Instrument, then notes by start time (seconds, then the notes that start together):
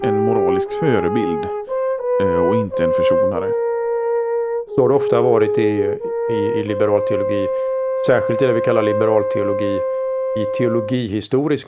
horn
0.00 G4
0.66 G#4
1.67 C5
1.98 B4
2.70 C5
3.33 A#4
4.67 G#4
6.00 A#4
6.66 C5